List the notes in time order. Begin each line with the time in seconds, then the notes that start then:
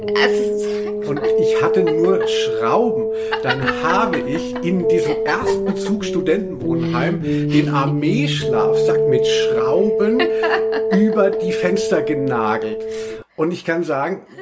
0.00 G#3
1.19 A3
3.61 B3
4.81 A3
5.41 G3
5.99 F#3
6.62 E3
7.19 D3
8.41 A3